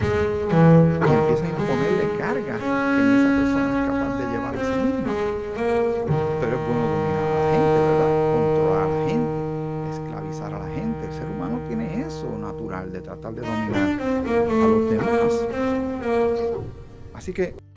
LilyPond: \new Staff \with { instrumentName = "double bass" } { \time 4/4 \tempo 4 = 116 gis4 e4 dis4 gis4~ | gis4 cis'2.~ | cis'8. c'4 gis4 ais4 dis16~ | dis1~ |
dis1~ | dis1~ | dis2 dis'8 d'8 c'8 ais8 | a4 ais4 c'4 ais4 | }